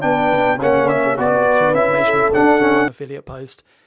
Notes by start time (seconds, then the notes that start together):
0.00 B3 D4 B4 G5
0.58 A#3 C#4 C#5 F#5
0.88 E5
1.17 B3 F#4 B4 D5
1.74 C#4 E4 E5
2.05 A4
2.33 D4 F#5
2.59 C#4